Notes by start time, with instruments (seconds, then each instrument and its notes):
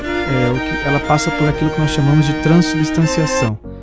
0.00 cello D4, viola F4, violin A#4 F5
0.29 cello A#3, viola D4
0.54 cello D#4, viola D#4, violin G5
1.03 cello A#3, violin F5
1.29 viola D4
1.52 cello D#3, viola D#4, violin G5
2.51 cello D#4
3.00 cello C4, violin C5 A5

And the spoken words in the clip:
é o que ela passa por aquilo que nós chamamos de transubstanciação.